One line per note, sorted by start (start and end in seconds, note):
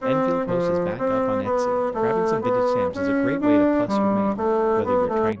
0.01 0.46 C4
0.46 0.95 F3
0.98 1.43 C4
1.43 1.92 B3
1.94 2.41 A3
2.41 2.89 B3
2.94 3.40 C#4
3.40 3.87 D4
3.87 4.36 G3
4.36 4.83 A3
4.83 5.08 B3
5.08 5.32 A3